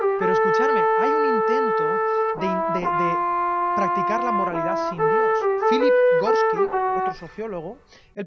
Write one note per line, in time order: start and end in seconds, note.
0.00 0.20 G4
0.20 2.36 A4
2.39 2.82 E4
2.84 4.53 F4
4.53 4.96 E4
4.98 5.41 A4
5.41 5.61 G4
5.61 5.80 A4
5.80 6.23 B4
6.25 6.56 A4
6.56 6.67 G4
6.72 7.15 F#4